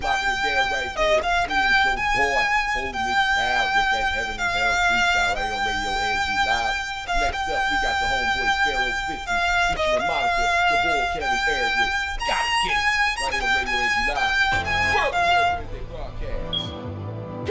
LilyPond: \new Staff \with { instrumentName = "violin" } { \time 4/4 \tempo 4 = 123 g''2 dis''8 f''8 g''4 | gis''2 g''2~ | g''4 f''2 g''4~ | g''2~ g''8 f''8 g''4~ |
g''2. f''4 | dis''8 f''2~ f''8 g''4~ | g''4 ais''4 gis''4 ais''16 gis''16 g''8 | gis''4 g''4 gis''4 f''4 | }